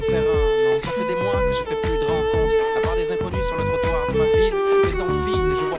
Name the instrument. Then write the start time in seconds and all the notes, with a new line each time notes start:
violin
0.00 A4
0.85 B4
1.65 A4
3.32 B4
4.12 A4
4.51 G4
4.92 F#4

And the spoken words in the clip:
faire un. Non, ça fait des mois que je fais plus de rencontres. À part des inconnus sur le trottoir de ma ville, le temps file et je vois